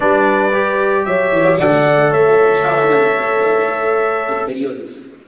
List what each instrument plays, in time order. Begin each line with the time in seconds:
0.00 tuba G3, trombone D4, horn B4, trumpet D5
0.53 trombone G4
1.05 tuba F#3, horn C#5, trumpet E5
1.32 tuba E3
1.59 tuba D3, trombone A4, horn D5, trumpet F#5
2.10 tuba A3, horn C#5, trumpet E5